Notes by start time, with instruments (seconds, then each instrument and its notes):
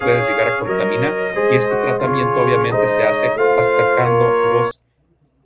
0.00 tuba C#4, trombone G#4, horn C#5, trumpet F5
0.65 tuba F#3, trombone A#4, trumpet D#5
1.34 tuba G#3, trombone G#4, horn C5
1.70 trombone F#4
1.99 tuba C#3, trombone F4, horn G#4, trumpet C#5
2.70 tuba G#3, trombone D#4, horn C5, trumpet D#5
3.03 horn C#5
3.35 tuba A3, trombone F4, horn C5, trumpet F5
4.03 tuba A#3, horn A#4, trumpet C#5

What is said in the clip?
puedes llegar a contaminar. Y este tratamiento obviamente se hace asperjando los